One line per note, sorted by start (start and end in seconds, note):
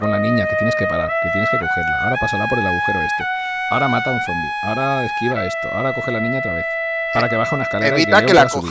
0.00 1.07 D#5
1.08 1.61 E5
1.62 2.14 F#5
2.14 3.19 G#5
3.19 4.26 F#5
4.26 5.33 G#5
5.35 8.57 E5